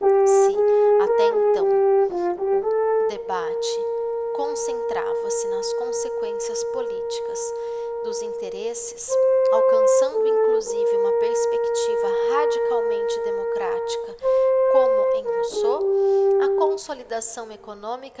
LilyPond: \new Staff \with { instrumentName = "horn" } { \time 4/4 \tempo 4 = 114 g'4 gis'4 ais'8 gis'8 g'4 | f'8 g'8 a'4 ais'2~ | ais'1~ | ais'1~ |
ais'4~ ais'16 c''2 a'8.~ | a'16 ais'2.~ ais'8.~ | ais'2. c''4~ | c''4 ais'8 gis'8 g'2 | }